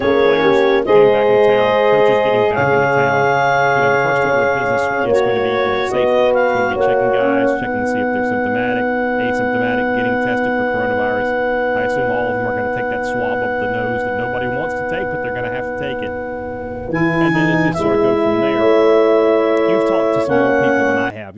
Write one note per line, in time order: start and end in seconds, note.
0.00 0.87 A#3
0.00 0.84 C#4
0.00 0.40 G#4
0.00 0.83 C#5
0.42 0.84 G4
0.85 2.56 G#3
0.85 5.08 G#4
0.85 2.53 C5
0.85 2.54 D#5
2.53 4.22 C#3
2.53 5.91 C#5
2.53 5.08 F5
4.22 5.05 C#4
5.05 5.89 A#3
5.05 7.18 F#4
5.05 5.90 C#5
5.90 6.76 B3
5.90 6.73 B4
5.90 6.33 D#5
6.33 6.76 F5
6.73 7.58 A#3
6.73 7.57 C#5
6.73 16.92 F#5
7.18 7.60 C#4
7.58 16.88 B3
7.58 16.89 D#4
7.58 18.57 B4
16.89 17.73 E3
16.89 17.30 E4
16.89 17.73 G#5
17.30 17.73 D#4
17.73 18.60 G#3
17.73 20.26 E4
17.73 20.26 E5
18.57 20.27 A3
18.57 21.10 C#5
20.26 21.10 A#3
20.26 21.10 C#4
20.26 21.10 F#5